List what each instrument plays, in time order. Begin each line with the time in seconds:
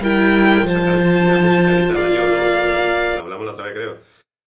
0.00 cello G3, viola E4, clarinet A#4, violin G5
0.62 cello F3, viola F4, clarinet C5, violin A5
1.93 cello A#3, clarinet D5, violin F5